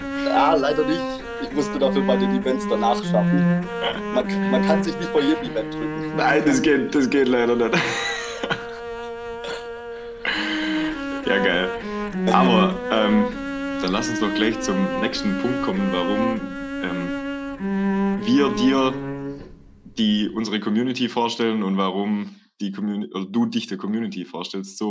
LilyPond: \new Staff \with { instrumentName = "cello" } { \time 4/4 \tempo 4 = 99 cis'4 c'4 ais8 gis8 g4 | gis4 f4 ais8 gis8 g4 | ais4 dis2 ais4~ | ais1~ |
ais4 dis'4 cis'8 b8 ais8 gis8 | fis4 b4 cis'4 dis'4 | c'4 cis'4 c'4 cis'4~ | cis'4 g4 gis4 cis4 | }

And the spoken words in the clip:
Ah, leider nicht. Ich musste dafür bei den Events danach schaffen. Man, man kann sich nicht vor jedem Event drücken. Nein, das geht, das geht leider nicht. ja, geil. Aber ähm, dann lass uns doch gleich zum nächsten Punkt kommen, warum ähm, wir dir die unsere Community vorstellen und warum die Community, oder du dich der Community vorstellst, so